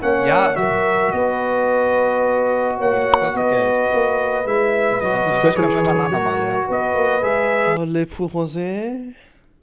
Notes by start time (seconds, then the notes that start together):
0.00 A#3 C#4 C#5 F#5
0.55 F#3 F#4 A#4 E5
1.11 B3 B4 D#5
2.77 A#3 C#5 F#5
3.34 B3 B4 D#5
3.93 A#3
4.45 G#3 E4 E5
5.01 F#3 F#4 D#5
5.55 E3 G#4 C#5
6.09 F#3 F#4 A#4
6.66 B3 B4 D#5
6.94 A#3
7.21 G#3 G#4 E5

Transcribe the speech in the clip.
Ja. nee, das kostet Geld. Also Französisch können wir wann andermal lernen. oh, le Français.